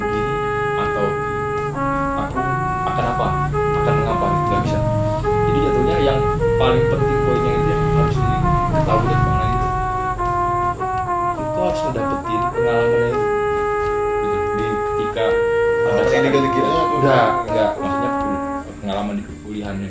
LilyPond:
\new Staff \with { instrumentName = "trombone" } { \time 4/4 \tempo 4 = 103 gis'2. cis'4 | fis'2 gis'4 f'4 | dis'4 gis'2 ais'4 | gis'2 fis'8 f'8 dis'16 f'16 fis'8~ |
fis'4. f'4 fis'8 f'8 dis'8~ | dis'8 cis'8 f'8 ais'4 gis'4.~ | gis'2 ais'2 | f'2 dis'8 cis'4. | }